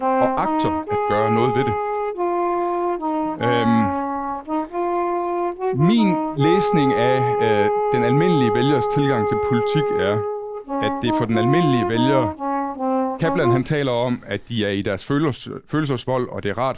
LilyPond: \new Staff \with { instrumentName = "saxophone" } { \time 4/4 \tempo 4 = 141 c'4 dis'4 gis'2~ | gis'4 f'2 dis'4 | cis'2~ cis'8 dis'8 f'4~ | f'4 fis'8 f'8 dis'4 gis'4~ |
gis'1~ | gis'1~ | gis'4 cis'4 dis'8 f'4. | dis'4 cis'4 c'4 cis'8 f'8 | }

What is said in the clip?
og agter at gøre noget ved det. Øhm, min læsning af øh, den almindelige vælgers tilgang til politik er, at det for den almindelige vælger, Kaplan han taler om, at de er i deres følels, følelsesvold, og det er rart